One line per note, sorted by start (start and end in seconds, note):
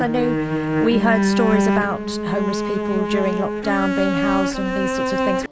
0.00 0.90 D#3
0.90 1.81 G3
1.82 3.63 G#3
3.63 4.52 C#4
4.52 5.43 C4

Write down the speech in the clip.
I know we heard stories about homeless people during lockdown being housed and these sorts of things.